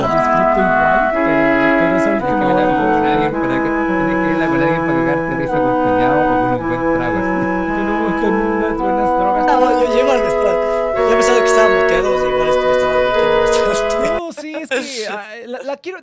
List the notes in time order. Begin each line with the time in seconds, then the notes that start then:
0.00 G#3 B3 E4 E5
0.58 F#4
1.11 C#4 E4 G#4
2.19 B3 D#4 B4 F#5
2.76 A3
3.30 G#3 E4 G#5
3.87 F#3
4.41 E3
5.46 B3 D#4 F#5
6.57 E3 E4 G#5
7.13 F#3
7.67 G#3
8.21 A3
8.75 B3 F#5
9.30 D#4
9.82 G#4 E5
10.92 A#3 F#4 C#5
12.03 B3 B4 D#5
13.10 A#3 G#4
13.65 G#3 E5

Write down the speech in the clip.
la disfruto igual, pero, pero esa Tienes que última verla hora como con alguien para que, tienes que verla con alguien para cagarte de risa acompañado o con un buen trago así. Con, un- con unas buenas drogas. No, yo llego al ya pensaba que estaba muteado, igual me estaba divirtiendo bastante. No, sí, es que ah, la, la quiero.